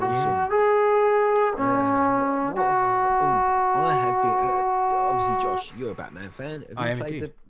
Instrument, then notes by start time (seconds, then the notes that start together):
trombone
0.00 F#4
0.50 G#4
1.56 C#4
2.56 F#4